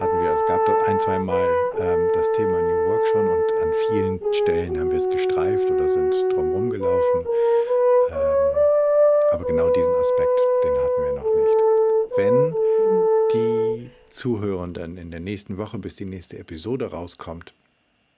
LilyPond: \new Staff \with { instrumentName = "horn" } { \time 4/4 \tempo 4 = 139 a'2. b'4 | a'1~ | a'4.~ a'16 gis'4 fis'4~ fis'16~ | fis'2.~ fis'8. b'16~ |
b'8. ais'4 b'4 cis''4 d''16~ | d''4.~ d''16 b'2~ b'16~ | b'2 a'2 | b'4 a'2. | }